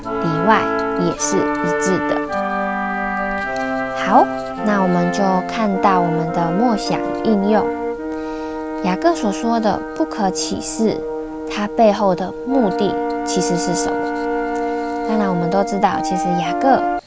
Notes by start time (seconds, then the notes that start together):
0.00 A2 C#4 E4 A4
1.15 D3 D4 A4 D5
2.27 G3 B3 G4
3.42 C3 C4 E5
4.56 F3 A4 F5
5.69 A#3 D4 A#4
6.25 C4 D#4
6.82 D4 F4
7.38 A#3 D4
7.95 D#4 G5
10.23 D#3
12.46 A#3 D4 F5
15.86 D#4 G5
16.43 D4 F4 F5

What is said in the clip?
里外。也是一致的。好，那我们就看到我们的默想应用。雅各所说的不可启示，它背后的目的其实是什么？当然，我们都知道，其实雅各